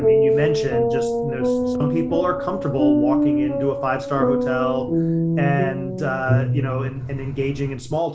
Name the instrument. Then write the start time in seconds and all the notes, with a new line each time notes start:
tuba
0.00 A3
0.70 A#3
1.39 B3
2.10 C#4
2.77 D4
3.47 C#4
4.19 B3
4.87 E3
5.55 F#3
6.28 B2